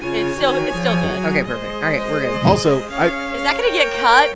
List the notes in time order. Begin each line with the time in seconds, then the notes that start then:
0.00 C#3 F4 C#5 G#5
0.35 D#3 F#4
0.71 F3 G#4
1.06 F#3
1.44 G#3 C5 D#5
2.89 C#4 C#5 F5
3.60 A#3 A#4 G5